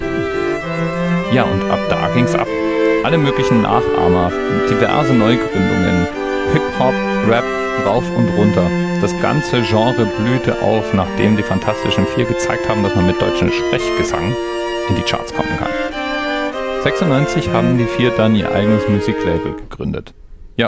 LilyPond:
<<
  \new Staff \with { instrumentName = "violin" } { \time 4/4 \tempo 4 = 98 e''2 d''2 | c''4 b'4 a'4 e''4~ | e''4 f''4 g''2 | e''4 a''2.~ |
a''2 ais''2 | a''2 b''8 c'''8 ais''4~ | ais''4 g''8 f''8 g''4 dis''4 | f''8 dis''8 cis''4 c''4 ais'4 | }
  \new Staff \with { instrumentName = "violin" } { \time 4/4 g'4 c''4. b'4. | a'4 g'4 fis'4 g'4 | a'2 g'4 b'4 | c''1 |
d''2. c''4~ | c''4 d''4 dis''4 d''4~ | d''4 ais'8 c''8 d''4 c''4~ | c''4 ais'4 gis'2 | }
  \new Staff \with { instrumentName = "viola" } { \time 4/4 e'8 f'8 g'2~ g'8 f'8 | e'4 d'2 b4 | e'4 d'2 g'4~ | g'4 f'2.~ |
f'2 ais4 g'4 | f'1~ | f'4 dis'4 d'4 g'4 | f'2 dis'2 | }
  \new Staff \with { instrumentName = "cello" } { \time 4/4 c8 d8 e8 f8 g4 e4 | a4 b8 c'8 d'2 | cis'4 d'4 b4 g4 | c'4 f2 f'8 e'8 |
d'8 c'8 ais8 a8 g8 f'8 e'4 | f'8 e'8 d'8 c'8 ais8 a8 ais4~ | ais4 dis'8 d'8 c'8 b8 c'8 ais8 | a8 f8 ais4 c'8 cis'8 dis'4 | }
>>